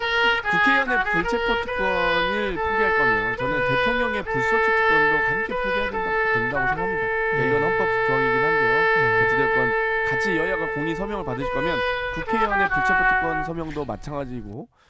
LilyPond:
\new Staff \with { instrumentName = "oboe" } { \time 4/4 \tempo 4 = 142 ais'4 gis'4 fis'8 gis'8 ais'4 | b'2 a'2 | b'2 a'2~ | a'4 b'4 a'4. fis'8 |
a'1~ | a'1~ | a'2. b'4~ | b'4 a'8 g'8 fis'2 | }